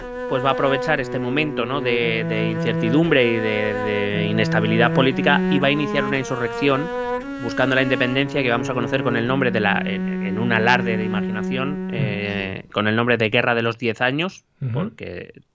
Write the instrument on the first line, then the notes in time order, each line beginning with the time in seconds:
cello
0.00 B3
0.97 B2
2.00 E3
3.06 B3
4.12 E3
5.10 F#3
5.61 G#3
6.17 A#3
6.71 B3
7.21 C#4
8.21 C#3
9.28 F#3